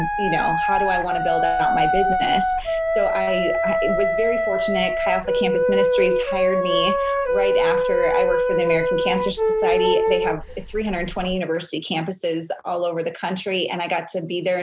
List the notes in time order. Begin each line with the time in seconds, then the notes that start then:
0.00 G#5
1.06 F#5
2.64 E5
5.24 B4
6.24 C#5
7.25 B4
9.36 A4